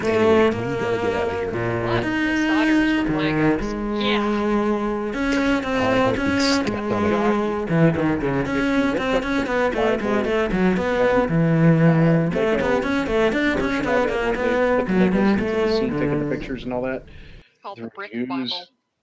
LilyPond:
\new Staff \with { instrumentName = "cello" } { \time 4/4 \tempo 4 = 117 a4 ais2 ais,4 | dis'2 dis4 gis4~ | gis2 cis'4 c'4 | cis'4 gis2 e8 dis8 |
cis8 cis'4 c'8 cis'8 b8 a8 gis8 | a8 fis8 b4 e2 | a8 b8 cis'8 a8 d'8 cis'8 b8 ais8 | b4 fis8 g8 a4 d4 | }